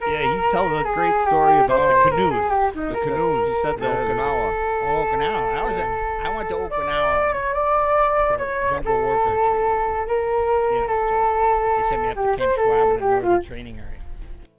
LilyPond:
\new Staff \with { instrumentName = "flute" } { \time 4/4 \tempo 4 = 143 ais'2 gis'4 g'4 | c''4 ais'8 gis'8 g'8 dis'8 ais'4~ | ais'4 a'2.~ | a'1 |
d''4. cis''8 d''2 | cis''4 a'2. | ais'2 a'2~ | a'4 g'8 c''8 a'4 g'8 f'8 | }